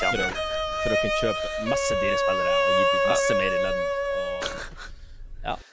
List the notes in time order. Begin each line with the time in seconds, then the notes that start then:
0.00 F5
0.14 F#5
0.34 D#5
1.65 C#5